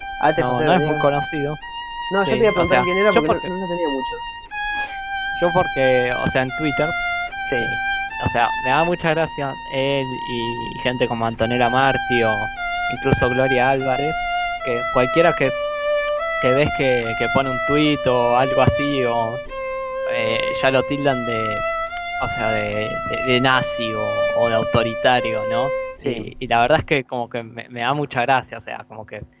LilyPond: \new Staff \with { instrumentName = "violin" } { \time 4/4 \tempo 4 = 74 g''2 ais''4 c'''4 | ais''4. gis''8 g''2 | f''4 g''4 a''4 ais''4~ | ais''2 g''4. f''8 |
g''4 f''4 e''4 d''4 | e''8 f''16 g''16 f''8 e''8 d''2 | c''2 e''4 f''4 | e''4 d''2 c''4 | }